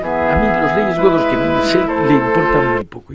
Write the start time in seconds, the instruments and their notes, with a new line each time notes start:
0.00 bassoon E3, clarinet B3, oboe G#4, flute E5
0.95 bassoon G#3, clarinet E4, oboe B4
1.87 bassoon A3, oboe A4, flute C5
2.34 clarinet F4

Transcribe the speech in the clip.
a mí los reyes godos que se, le importan muy poco.